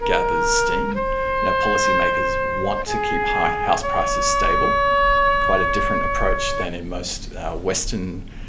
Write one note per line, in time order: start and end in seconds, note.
0.00 0.94 A#4
0.94 2.85 C5
2.86 3.81 G#4
3.81 6.66 C#5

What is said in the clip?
gathers steam. You know, policymakers want to keep high house prices stable quite a different approach than in most uh, Western